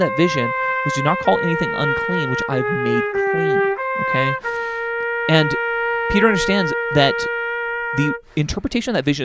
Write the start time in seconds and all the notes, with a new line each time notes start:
0.00 C5
1.25 A#4
2.51 G#4
3.13 G4
3.77 C5
4.44 A#4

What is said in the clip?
that vision was do not call anything unclean which I have made clean. Okay? And Peter understands that the interpretation of that vision